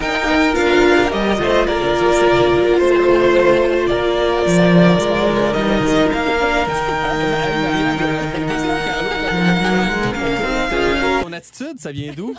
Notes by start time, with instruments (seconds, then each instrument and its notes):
0.00 viola D#4, cello D#4, violin A#4 G5
0.52 cello D4, viola F4, violin F5
1.09 cello G3, viola G4, violin D#5
1.37 cello A3, viola F4, violin C5
1.66 cello A#3, violin A#4 D5
2.78 cello A3, violin C5
3.86 cello A#3, violin A#4 D5
4.46 cello F3
4.98 cello G#3
5.53 cello G3, viola D#4, violin D#5
5.81 cello D#3
6.12 cello A#3, violin F5
6.38 viola D4
6.67 cello D#3, viola D#4, violin G5
8.47 violin F#5
9.31 cello F3
9.59 cello F#3
9.87 cello G#3
10.13 cello A#3, viola C#4, violin F5
10.42 cello C4, viola D#4
10.69 cello C#4, viola F4, violin G#4
10.97 viola F#4, violin A#4